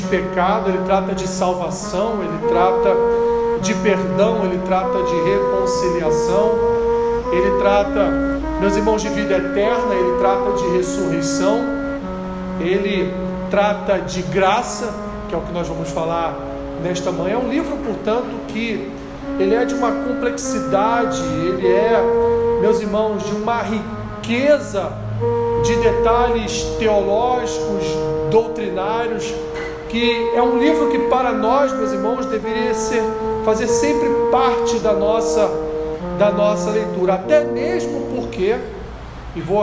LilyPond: \new Staff \with { instrumentName = "bassoon" } { \time 4/4 \tempo 4 = 50 fis4. gis8 ais4 fis4 | b4 ais4 b8 cis'8 dis'8 cis'8 | b4 cis'4 fis2 | gis4 cis2. |
cis'4 c'4 ais4 gis4~ | gis4 ais4 dis2~ | dis4 ais4 c'4 a4 | ais4 dis4 f4 ais,4 | }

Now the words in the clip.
pecado, ele trata de salvação, ele trata de perdão, ele trata de reconciliação, ele trata meus irmãos, de vida eterna, ele trata de ressurreição, ele trata de graça, que é o que nós vamos falar nesta manhã. É um livro, portanto, que ele é de uma complexidade, ele é, meus irmãos, de uma riqueza de detalhes teológicos, doutrinários, que é um livro que para nós, meus irmãos, deveria ser fazer sempre parte da nossa da nossa leitura, até mesmo porque, e vou